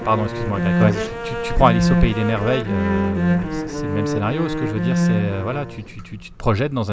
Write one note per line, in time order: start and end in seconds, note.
0.00 0.53 A#2
0.56 0.93 F3
0.93 1.06 A3
1.06 1.59 A#3
1.59 2.09 F3
2.09 2.35 A#3
2.39 2.65 A3
2.66 3.16 G3
3.16 3.42 F3
3.42 3.68 D#3
3.70 4.22 D3
4.22 4.75 D#3
4.75 5.28 F3
5.29 5.82 A#2